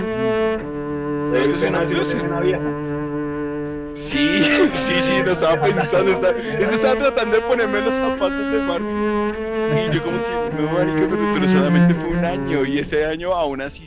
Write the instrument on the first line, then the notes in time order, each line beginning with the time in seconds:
cello
0.00 A3
0.61 D3
4.13 D4
4.69 C4
5.28 A#3
6.44 A3
7.01 A#3
7.60 C4
8.18 C#4
8.77 G#3
9.34 A3
9.94 A#3
10.51 D#3
11.09 G#3
11.37 F#3
11.64 F3
11.95 D#3
12.12 F3
12.25 C#3